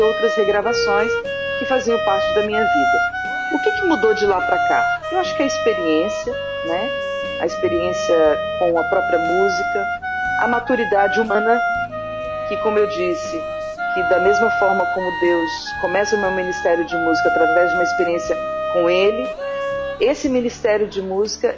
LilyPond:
\new Staff \with { instrumentName = "clarinet" } { \time 4/4 \tempo 4 = 96 dis''4 ais'4 cis''4 dis''4 | f''4 fis''2 f''4 | dis''2 cis''2 | dis''2 f''2 |
fis''4 gis''8 fis''8 f''4 dis''4~ | dis''2 f''2 | ais''4 gis''2 f''4~ | f''4 dis''2 cis''4 | }